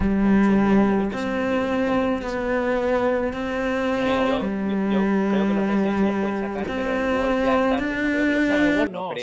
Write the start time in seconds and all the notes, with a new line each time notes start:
0.00 G3
1.12 C4
2.22 B3
3.33 C4
4.40 G3
6.68 C4
7.78 D4